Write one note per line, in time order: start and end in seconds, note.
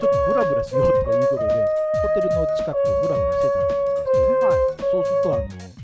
0.00 0.68 C#5
0.71 1.04 C5
1.04 1.36 C#5
1.36 2.71 D#5
2.71 4.05 C#5
4.05 4.74 C5
4.79 5.47 C#5